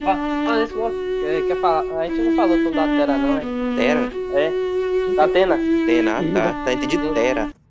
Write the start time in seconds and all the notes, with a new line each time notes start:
0.01 D4
0.69 F#4
2.08 E4
2.72 D4
3.04 C#4
3.42 B3
4.11 F#4
5.48 E4
6.15 D4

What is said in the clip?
Fa- Fala isso, mo- quer, quer falar? A gente não falou tanto da Terra, não, velho. Tera? Quem que Da é Atena. Tena, ah, tá. Tá entendido? Tera.